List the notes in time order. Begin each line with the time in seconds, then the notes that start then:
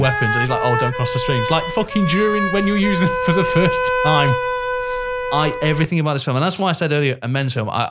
0.02 G#4
0.48 A4
0.91 B4
1.89 C#5
2.82 B4